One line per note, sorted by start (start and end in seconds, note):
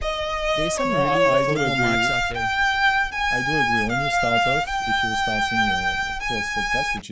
0.01 0.77 D#5
0.77 1.55 C#5
1.55 2.33 F5
2.34 3.11 G5
3.11 3.89 G#5
3.89 4.66 F5
4.66 6.19 G5
6.19 6.97 G#5